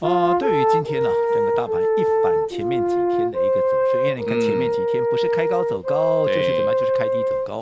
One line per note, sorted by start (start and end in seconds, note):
0.02 0.41 F4
0.41 0.83 A4
0.85 1.66 A#4
1.66 2.49 A4
2.50 3.33 F4
3.33 4.16 C5
4.18 5.83 A#4
5.83 7.50 C5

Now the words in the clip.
啊、呃，对于今天呢、啊，整个大盘一反前面几天的一个走势，因为你看前面几天不是开高走高，嗯、就是怎么样，就是开低走高。